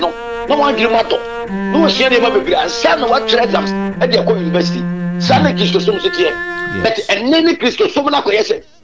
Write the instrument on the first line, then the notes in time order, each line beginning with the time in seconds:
cello
0.00 A#3
0.48 A3
0.98 A#3
1.48 G3
1.94 C4
2.47 A#3
2.95 A3
3.42 G3
3.95 F3
5.92 F4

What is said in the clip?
no na woadwene mu atɔ na wɔsua nneɛma bebree. Ansa na woatwerɛ exams ɛde akɔ university. Saa na kristosom so teɛ. But ɛnɛ ne kristosom no akɔyɛ sɛ